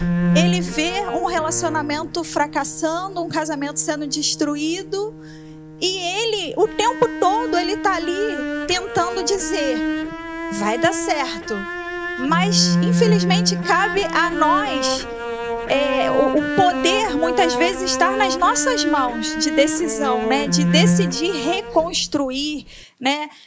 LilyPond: \new Staff \with { instrumentName = "cello" } { \time 4/4 \tempo 4 = 88 f4 ais4 ais,4 dis4~ | dis1~ | dis4.~ dis16 dis'2 d'16~ | d'8. ais4 dis'4 e'4~ e'16~ |
e'8. f'4~ f'16 f2 | f'8 e'8 d'8 c'8 ais4 c'4 | d'8 c'8 b4 c'4 d'4 | dis'4 a4 f4 ais4 | }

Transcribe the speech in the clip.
ele vê um relacionamento fracassando, um casamento sendo destruído, e ele, o tempo todo, ele está ali tentando dizer: vai dar certo. Mas, infelizmente, cabe a nós é, o, o, poder, muitas vezes, estar nas nossas mãos de decisão, né? de decidir reconstruir. Né?